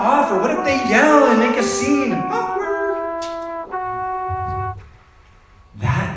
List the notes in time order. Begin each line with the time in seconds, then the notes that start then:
0.00 E4
0.54 F#4
1.08 A4
1.56 G4
2.09 F#4
2.62 E4
3.71 F#4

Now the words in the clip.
off? Or what if they yell and make a scene? Awkward. That